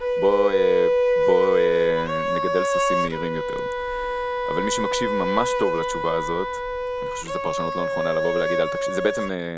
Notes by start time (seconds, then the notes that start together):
0.00 B4
2.06 C#5
3.11 B4
7.26 C#5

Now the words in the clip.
בוא, אה, בוא נגדל סוסים מהירים יותר. אבל מי שמקשיב ממש טוב לתשובה הזאת, אני חושב שזו פרשנות לא נכונה לבוא ולהגיד אל תקשיב, זה בעצם אה,